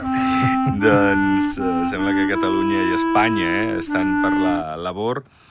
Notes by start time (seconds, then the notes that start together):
0.00 C4
0.77 D4
1.55 C4
1.94 D4
2.31 E4
3.85 D4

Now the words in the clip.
doncs eh, sembla que Catalunya i Espanya eh, estan per la labor